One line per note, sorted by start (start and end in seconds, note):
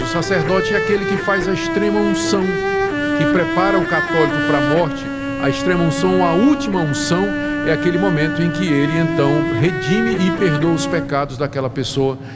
0.00 0.22 E4
0.22 0.46 G4
0.48 0.94 A4
0.94 1.18 G4
1.19 1.43 F4
1.43 2.40 E4
2.41 2.90 G4
2.90 3.36 D4
3.36 3.84 E4
3.85 4.08 F4
4.08 4.29 E4
4.29 4.77 D4
4.79 6.73 C#4
6.74 8.66 D4
8.66 9.63 E4
9.66 10.14 F#4
10.17 10.38 E4
10.38 10.62 D4
10.63 11.12 C#4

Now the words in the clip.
O sacerdote é aquele que faz a extrema unção, que prepara o católico para a morte. A extrema unção, a última unção, é aquele momento em que ele então redime e perdoa os pecados daquela pessoa